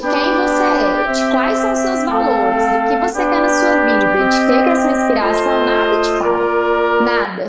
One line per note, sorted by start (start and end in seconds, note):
0.00 1.03 B3
0.00 1.06 D4
0.00 2.08 G4
0.00 1.05 D5
1.05 2.08 C4
1.05 3.14 C4
1.05 2.08 E5
2.08 3.11 A3
2.08 3.13 A4
2.08 3.14 F5
3.13 4.17 B3
3.13 4.17 D4
3.13 5.19 G4
3.13 4.17 D5
4.17 5.18 C4
4.17 5.20 C4
4.17 6.23 D#5
5.18 6.22 A3
5.18 7.25 F4
5.18 6.23 C5
6.22 7.25 A#3
6.22 7.25 A#4
6.22 7.25 D5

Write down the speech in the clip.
quem você é, de quais são os seus valores, do que você quer na sua vida, de que, que é a sua inspiração, nada te para. Nada,